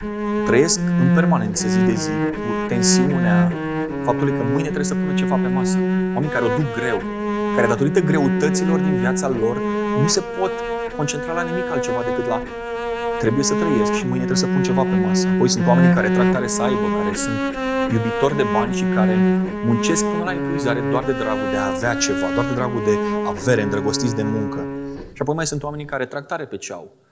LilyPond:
\new Staff \with { instrumentName = "cello" } { \time 4/4 \tempo 4 = 77 gis4 f4 fis8 dis8 gis8 fis8 | f8 dis8 cis4 fis2 | b8 ais8 gis4 fis2 | gis4 ais4 b2 |
ais4 gis4 fis2 | f8 fis8 gis4 cis'8 c'8 ais8 gis8 | fis4 gis4 cis4 c'4 | cis'4 gis4 cis2 | }